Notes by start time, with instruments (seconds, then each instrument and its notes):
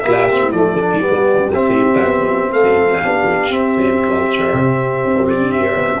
0.00 tuba A#3, trombone E4, horn G4, trumpet E5
0.31 trombone C4
0.51 tuba F3, trombone A3, horn A4, trumpet D5
0.78 trombone D4
0.99 tuba G3, trombone B3, horn G4
1.53 tuba C4, trombone C4, trumpet E5
2.03 tuba B3
2.51 tuba A3, horn A4, trumpet F5
3.01 tuba B3, trombone D4, horn G4
3.50 tuba C4, trombone C4, trumpet E5
4.53 tuba C3
5.04 tuba C4
5.29 trumpet D5
5.51 trumpet E5
5.75 tuba B3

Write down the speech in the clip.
classroom with people from the same background, same language, same culture for a year, and